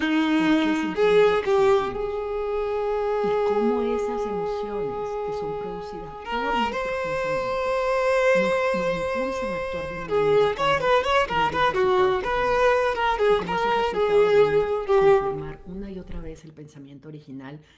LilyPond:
\new Staff \with { instrumentName = "violin" } { \time 4/4 \tempo 4 = 125 dis'2 gis'4 g'4 | gis'1~ | gis'1~ | gis'4 ais'4 c''2~ |
c''1~ | c''4 gis'4 cis''8 b'8 cis''8 ais'8 | b'8 fis'4 b'4. ais'8 gis'8 | ais'4 gis'2 g'4 | }